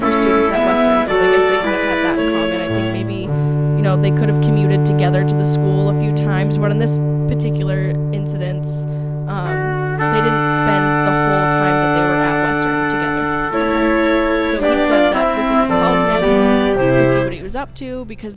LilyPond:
<<
  \new Staff \with { instrumentName = "clarinet" } { \time 4/4 \tempo 4 = 111 a'4 e''4 d''2 | cis''4. d''2~ d''8~ | d''1~ | d''1~ |
d''2~ d''8 fis''4.~ | fis''1~ | fis''4 cis''2 d''4 | e''4 d''2 c''4 | }
  \new Staff \with { instrumentName = "trumpet" } { \time 4/4 e'2 a'4 b'4 | a'1~ | a'1~ | a'1~ |
a'4. fis'4 a'4.~ | a'1~ | a'2. g'8 f'8 | e'4 a'4 g'2 | }
  \new Staff \with { instrumentName = "viola" } { \time 4/4 cis'4 b4 fis'4 e'4~ | e'2 fis'2~ | fis'1~ | fis'1~ |
fis'2~ fis'8 d'4.~ | d'1~ | d'4 e'2 d'4 | c'4.~ c'16 a16 b4 e'4 | }
  \new Staff \with { instrumentName = "double bass" } { \time 4/4 a4 gis4 fis4 gis4 | a4 a,4 d2~ | d1~ | d1~ |
d1~ | d1~ | d4 a2 b4 | c'4 f4 g4 c4 | }
>>